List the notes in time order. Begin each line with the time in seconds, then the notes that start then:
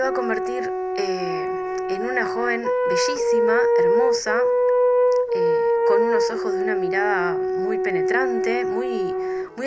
0.02 F#4
2.63 B4
3.16 A#4
4.25 B4
5.28 A#4
6.32 F#4